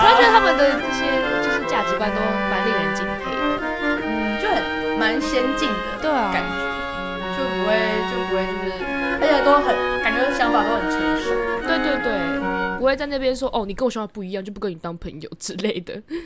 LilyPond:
<<
  \new Staff \with { instrumentName = "oboe" } { \time 4/4 \tempo 4 = 150 e''4. f''8 g''4 f''4 | e''4 d''2. | dis''4 f''4 g''2~ | g''4 dis''2 f''4~ |
f''2 ais''2~ | ais''2 gis''4 fis''4 | gis''2 ais''4 fis''4 | cis''4 fis''4 f''4 fis''4 | }
  \new Staff \with { instrumentName = "oboe" } { \time 4/4 g'2 c''4. b'8 | c''4 b'2. | c''4 ais'2.~ | ais'4 c''2 cis''4~ |
cis''1~ | cis''2~ cis''8 b'8 ais'4 | dis''4 cis''8 b'8 ais'2~ | ais'4 gis'2 ais'4 | }
  \new Staff \with { instrumentName = "cello" } { \time 4/4 c'4. d'8 e'4 f'4 | g'1~ | g'4 f'4 dis'2~ | dis'2 gis'2~ |
gis'2 fis'2~ | fis'2 f'4 fis'4~ | fis'4 f'2 dis'4 | fis'8 f'8 dis'4 cis'2 | }
  \new Staff \with { instrumentName = "bassoon" } { \time 4/4 c'2 c4 d4 | e8 f8 g2. | c'8 d'8 dis'8 d'8 dis'2 | dis4 gis2 cis4~ |
cis2 fis2~ | fis2 cis'4 dis'8 cis'8 | b4 cis'4 d'4 dis'4 | ais4 c'4 cis'4 fis4 | }
>>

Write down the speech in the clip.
突然觉得他们的这些就是价值观都蛮令人敬佩的。嗯，就很蛮先进的感觉，啊、嗯，就不会就不会就是，而且都很感觉想法都很成熟。对对对。不会在那边说哦，你跟我想法不一样，就不跟你当朋友之类的。